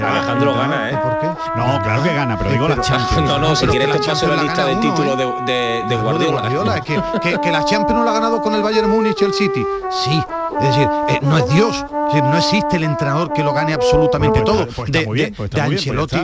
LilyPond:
\new Staff \with { instrumentName = "trombone" } { \time 4/4 \tempo 4 = 131 cis'2 dis'4 e'4~ | e'2 fis'2 | gis'4 fis'2.~ | fis'2. e'4 |
d'2. a'4 | g'4. fis'4 e'8 d'4~ | d'8 cis'16 b16 cis'4 d'2 | e'4 d'4 b4 a4 | }